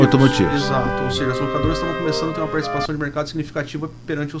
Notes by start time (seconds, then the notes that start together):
0.00 B3 D4 G4 G5
0.31 A4
0.57 G3 G4 B4
1.14 C4 C5 D#5
2.02 A#3
2.30 G#3 G#4
2.60 D5 F5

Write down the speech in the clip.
automotivos. Exato. Ou seja, as locadoras estavam começando a ter uma participação de mercado significativa perante o